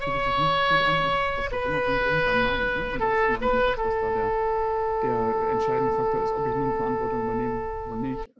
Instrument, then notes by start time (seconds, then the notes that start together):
oboe
0.00 C#5
1.51 B4
2.99 A4
3.41 B4
3.77 A4